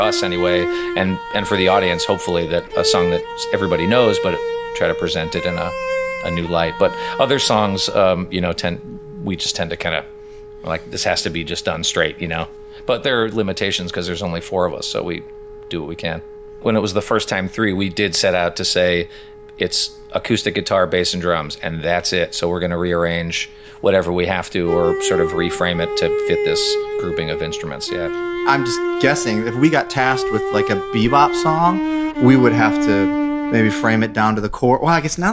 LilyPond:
\new Staff \with { instrumentName = "violin" } { \time 4/4 \tempo 4 = 56 f'4 ais'4. a'8 ais'4~ | ais'4 c''4 ais'4. gis'8~ | gis'1~ | gis'1~ |
gis'1~ | gis'2. g'4 | gis'2 f'2 | g'4 f'8 dis'8 d'2 | }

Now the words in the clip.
us anyway, and and for the audience, hopefully that a song that everybody knows, but try to present it in a a new light. But other songs, um, you know, tend we just tend to kind of like this has to be just done straight, you know. But there are limitations because there's only four of us, so we do what we can. When it was the first time three, we did set out to say it's acoustic guitar, bass, and drums, and that's it. So we're going to rearrange whatever we have to, or sort of reframe it to fit this grouping of instruments. Yeah. I'm just guessing if we got tasked with like a bebop song, we would have to maybe frame it down to the core. Well, I guess now